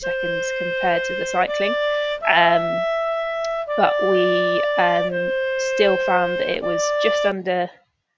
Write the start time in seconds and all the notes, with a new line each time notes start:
0.02 C5
1.46 D5
2.20 E5
3.66 D5
5.10 C5
6.61 D5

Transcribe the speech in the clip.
seconds compared to the cycling. Um, but we um, still found that it was just under